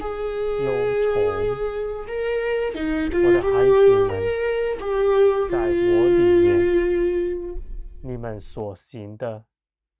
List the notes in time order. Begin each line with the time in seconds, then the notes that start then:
0.00 G#4
2.07 A#4
2.74 D#4
3.12 F4
3.42 G4
4.09 A#4
4.80 G4
5.49 F4